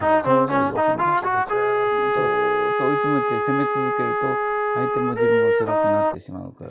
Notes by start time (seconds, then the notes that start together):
0.01 D#4
0.24 C4
0.48 C#4
0.76 D#4
0.98 F4
1.23 F#4
1.49 G#4
5.15 A#4
5.66 D#4